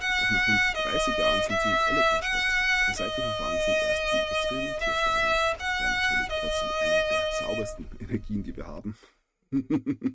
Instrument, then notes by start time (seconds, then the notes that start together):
violin
0.00 F#5
0.74 D#5
1.49 E5
2.21 F#5
2.96 D#5
4.80 E5
5.59 F#5
6.29 D#5